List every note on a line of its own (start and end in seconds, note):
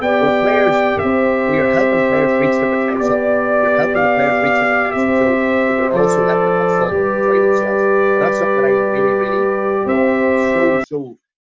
0.00 0.98 B3
0.00 5.93 G4
0.00 1.00 D5
0.00 0.98 G5
0.98 2.99 C4
0.98 2.98 C5
0.98 2.95 E5
2.99 4.94 B3
2.99 3.95 D5
2.99 4.95 D5
3.95 4.91 F5
4.91 5.92 C4
4.91 6.92 C5
4.91 5.90 E5
5.92 6.90 F3
5.92 6.88 A4
5.92 9.87 D5
6.88 9.85 G3
6.88 10.82 G4
6.88 9.85 B4
9.85 10.83 C4
9.85 10.83 C5
9.85 10.84 E5